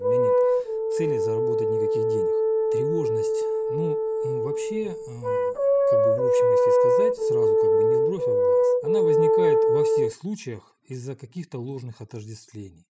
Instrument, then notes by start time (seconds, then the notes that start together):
horn
0.00 B4
0.65 A4
5.22 B4
5.55 C#5
6.17 B4
7.17 A4
8.17 B4
8.82 A4